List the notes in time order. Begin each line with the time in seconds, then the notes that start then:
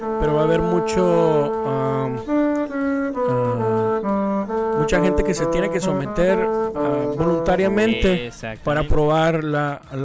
0.00 A3
2.26 D4
2.68 C#4
3.13 B3
3.56 A3
4.02 G3
4.47 A3
4.90 D3
5.34 E3
5.80 F#3
6.03 G#3
6.25 A3
6.73 D3
7.15 E3
7.59 A2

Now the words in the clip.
pero va a haber mucho. Uh, mucha gente que se tiene que someter uh, voluntariamente para probar la,